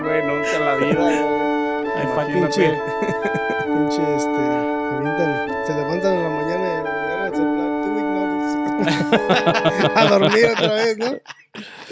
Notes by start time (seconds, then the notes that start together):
0.00 C#4 E4 A4 E5
0.92 D4 F#5
1.83 C#4 E4 A5
2.29 D4
2.77 E4
3.21 G5
3.64 D4 F#5
5.04 G5
5.47 C#4 E4 A5
5.92 D4
6.14 E4
6.84 G5
7.29 D4 F#5
9.10 G#3 B4 G#5